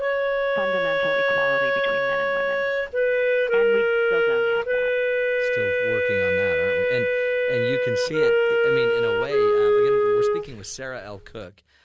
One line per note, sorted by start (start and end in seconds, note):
0.00 2.88 C#5
2.92 3.49 B4
3.49 4.64 A#4
4.65 8.11 B4
8.11 9.27 A#4
9.28 10.44 G#4